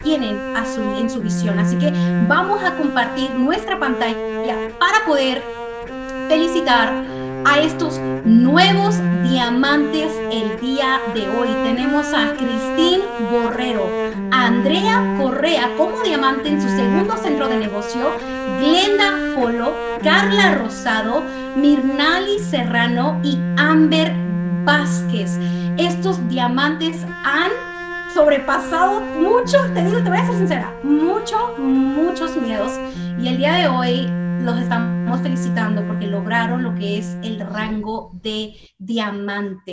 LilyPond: \new Staff \with { instrumentName = "cello" } { \time 4/4 \tempo 4 = 51 c'4 f4 c'4 a4 | ais4 c'4 c4 f4 | a4 ais8 c'8 d'8 c'8 ais8 a8 | g4 a4 g8 a8 ais8 c'8 |
d'8 ais8 g8 c'4. f4~ | f2. f'4 | c'4 f4 ais4 c'4 | f1 | }